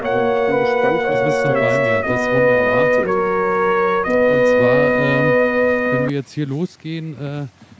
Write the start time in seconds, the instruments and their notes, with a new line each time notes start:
0.00 tuba A#3, trombone F#4, horn C#5, trumpet F#5
0.51 horn B4
1.03 horn C#5
1.55 trumpet E5
2.02 tuba B3, horn B4, trumpet D#5
3.03 tuba F#3, horn A#4, trumpet C#5
4.03 tuba B3, horn B4, trumpet D#5